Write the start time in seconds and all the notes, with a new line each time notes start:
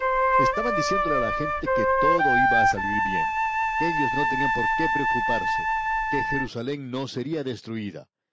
0.00 C5
0.52 D5
1.65 C5
2.18 G5
2.76 A5